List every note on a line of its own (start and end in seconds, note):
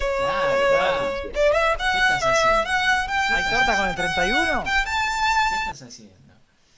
0.00 1.30 C#5
1.35 1.53 D5
1.53 1.75 E5
1.79 2.21 F#5
2.21 2.65 E5
2.65 3.07 F#5
3.07 3.95 G5
3.96 4.62 F#5
4.65 4.85 G5
4.85 5.72 A5